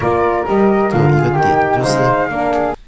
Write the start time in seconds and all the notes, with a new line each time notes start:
0.00 A#3 F4 A#4 D5
0.46 G3 G4 D#5
0.91 D3 F4 F5
1.16 G#4
1.33 D#3 D#4 G4 G5
1.82 G#3 C5 F5
2.29 A#3 D4 A#4
2.52 G#4